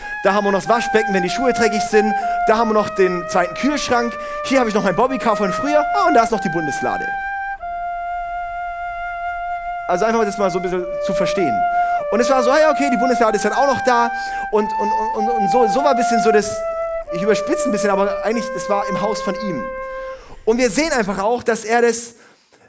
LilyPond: \new Staff \with { instrumentName = "flute" } { \time 4/4 \tempo 4 = 95 gis''4 g''4 f''4 g''8 f''8 | dis''2 d''2 | dis''4 f''4 g''2 | f''1~ |
f''4 d''4 f''4 d''4 | f''4 g''2 a''4 | g''4 f''4 e''4 d''4~ | d''4 c''2. | }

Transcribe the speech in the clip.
da haben wir noch das Waschbecken, wenn die Schuhe dreckig sind, da haben wir noch den zweiten Kühlschrank, hier habe ich noch mein Bobbycar von früher, ah, und da ist noch die Bundeslade. Also einfach das mal so ein bisschen zu verstehen. Und es war so, ja, okay, die Bundeslade ist dann auch noch da und, und, und, und so, so war ein bisschen so das, ich überspitze ein bisschen, aber eigentlich, das war im Haus von ihm. Und wir sehen einfach auch, dass er das,